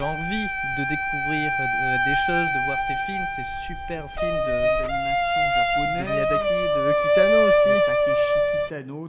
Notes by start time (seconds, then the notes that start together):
0.00 G5
4.17 D#5
4.88 F5
6.06 D#5
6.44 D5